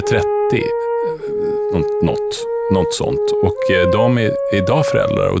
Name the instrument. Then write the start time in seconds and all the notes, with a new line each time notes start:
horn
0.01 G#4
0.58 A#4
1.19 G#4
2.37 A#4
2.98 G#4
3.55 C5
4.16 C#5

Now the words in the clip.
30, eh, något, något, något sånt. Och eh, de är idag föräldrar och